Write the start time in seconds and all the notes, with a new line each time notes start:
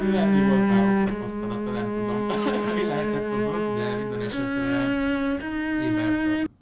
0.00 G3
1.09 G#3
4.32 C#4
5.40 D#4